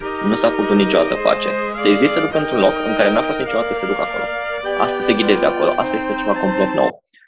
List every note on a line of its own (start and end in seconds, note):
0.00 1.14 D#4
0.00 1.14 G4
0.00 1.14 A#4
0.00 1.74 D#5
1.14 2.29 G#3
1.14 2.30 G#4
1.14 1.72 C5
1.74 2.30 D5
1.74 2.31 F5
2.30 3.46 D#4
2.30 4.62 A#4
2.30 3.45 D#5
2.30 3.45 G5
3.45 4.62 A#3
3.45 5.76 D5
3.45 4.61 F5
4.62 5.77 B3
4.62 5.18 G4
4.62 6.34 G5
5.18 5.75 F4
5.77 6.90 C4
5.77 6.90 D#4
5.77 6.90 C5
6.34 6.90 A5